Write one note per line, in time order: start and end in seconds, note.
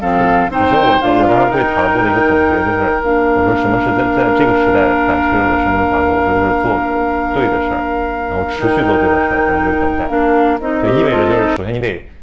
0.00 0.48 F3
0.00 0.50 C4
0.00 0.51 A4
0.00 0.50 F5
0.48 0.99 C4
0.48 1.00 D#4
0.48 1.26 C5
0.48 1.01 G5
1.01 1.49 D4
1.01 1.52 F4
1.01 1.51 F5
1.27 11.10 A#4
1.49 1.99 D#4
1.49 3.02 D#4
1.49 3.02 G5
2.02 3.00 D#3
3.00 8.55 A#3
3.00 8.57 D4
3.00 8.58 F5
8.57 10.09 D#3
8.57 10.08 D#4
8.57 10.08 G5
10.08 10.59 A#3
10.08 10.59 D4
10.08 10.58 F5
10.59 11.57 C4
10.59 10.84 D#4
10.59 11.57 D#5
10.84 11.09 G4
11.09 11.35 F4
11.09 11.57 A4
11.35 11.57 D#4